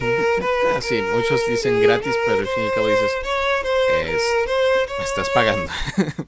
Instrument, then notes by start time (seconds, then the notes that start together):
violin
0.00 A#4
0.40 B4
0.81 A#4
1.62 G#4
2.02 A#4
2.43 C5
3.23 C#5
3.63 C5
4.07 A#4
4.46 C5
4.86 C#5